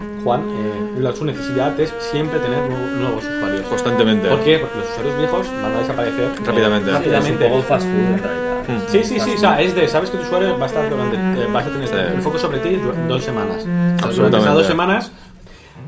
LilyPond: \new Staff \with { instrumentName = "cello" } { \time 4/4 \tempo 4 = 132 gis2. cis'4 | ais4 b4 cis'4 d'4 | b4 a4 ais4 b4 | c'4 cis'4 gis4 cis'8 b8 |
ais8 gis16 ais16 fis4 b4 ais4 | gis4 ais4 b4. a8 | gis8 fis8 gis8 cis'8 a8 fis8 b8 a8 | gis8 e8 a4 f4 fis4 | }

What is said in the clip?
Juan, eh, su necesidad es siempre tener nuevo- nuevos usuarios. constantemente. ¿Por qué? Porque los usuarios viejos van a desaparecer eh, Rápidamente. Es un poco fast food en realidad. Es Sí, sí, sí, o sea, es de, sabes que tu usuario va a estar durante, eh, vas a tener Sí. el foco sobre ti dos semanas. O sea, durante Absolutamente. esas dos semanas